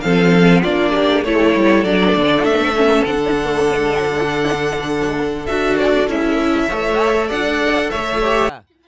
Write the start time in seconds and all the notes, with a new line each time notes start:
0.00 F3 C4 A4 F5
0.61 A#3 D4 F4 D5
0.94 G4
1.24 A3 E4 A4 C#5
1.55 G3
1.84 F#3 D4 D5
2.16 D3
2.42 A3 E5
2.75 C#4
3.05 D3 D4 F#5
5.46 D4 F#4 E5
5.78 D5
6.07 C#4 E4 E5
6.68 A3 A4 C#5
7.27 D4 D5 F#5
7.90 A3 C#5 E5
8.24 G4